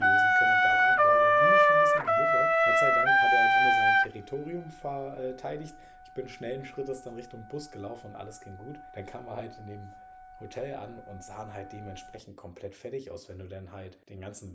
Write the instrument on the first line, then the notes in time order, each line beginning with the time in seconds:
trumpet
0.00 F#5
0.97 D5
2.06 E5
3.05 G5
4.06 F#5